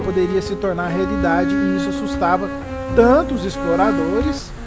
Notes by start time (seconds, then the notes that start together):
0.00 G#3
0.86 C#4
2.62 C4
3.50 C#4